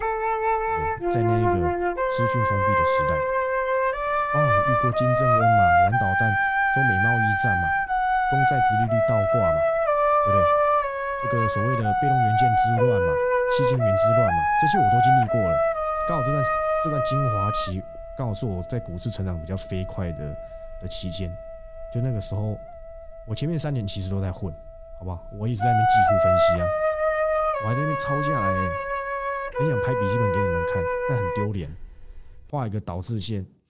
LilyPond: \new Staff \with { instrumentName = "flute" } { \time 4/4 \tempo 4 = 61 a'4 f'4 c''2 | d''4 dis''8 f''8 g''2 | fis''4 e''4 d''4 cis''4 | fis''4 b'4 e''8 gis''8 fis''8 e''8 |
dis''2 e''2~ | e''1~ | e''2 fis''8 e''8 dis''4 | cis''2 b'2 | }